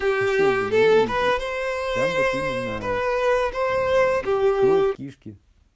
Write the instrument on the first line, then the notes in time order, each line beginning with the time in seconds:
violin
0.00 G4
0.71 A4
1.07 B4
1.39 C5
2.81 B4
3.52 C5
4.24 G4